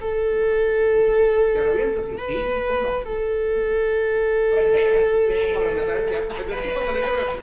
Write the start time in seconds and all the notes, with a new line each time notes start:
0.00 A4
2.17 B4
3.04 A4
6.52 B4